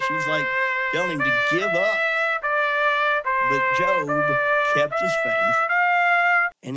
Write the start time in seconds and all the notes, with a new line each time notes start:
0.00 C5
1.19 D5
1.60 E5
2.42 D5
3.24 C5
4.08 D5
4.91 E5
5.68 F5